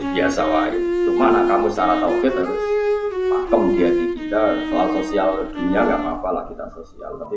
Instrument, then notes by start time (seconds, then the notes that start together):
viola
0.00 C#4
0.38 D#4
0.70 F4
1.77 D#4
2.08 F4
2.28 F#4
2.44 G#4
3.11 F#4
3.47 F4
4.16 D#4
5.54 D4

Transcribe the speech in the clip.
biasa wae. Cuma nak kamu secara tauhid harus pakem di hati kita soal sosial dunia nggak apa-apa lah kita sosial. Tapi